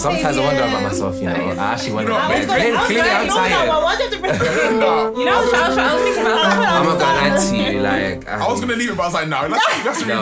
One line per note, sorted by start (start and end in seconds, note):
0.00 4.61 C4
4.61 5.12 A3
5.13 5.64 B3
5.64 5.89 C4
5.89 6.14 B3
6.14 6.40 A3
6.41 6.67 G3
6.67 7.19 F3
7.19 7.70 G3
7.70 8.21 C3